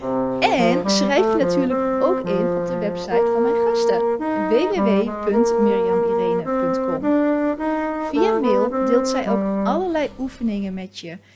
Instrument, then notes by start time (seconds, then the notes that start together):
bassoon
0.00 C3
0.57 F3
0.83 G3
1.15 A3
1.39 F3
1.68 C4
2.23 F3
3.10 A#3
4.18 D#4
4.75 G3
5.05 G#3
5.31 A#3
6.44 C4
7.01 D4
7.58 D#4
8.14 A3
8.41 B3
8.70 C4
9.24 G3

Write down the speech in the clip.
En schrijf je natuurlijk ook in op de website van mijn gasten www.mirjamirene.com. Via mail deelt zij ook allerlei oefeningen met je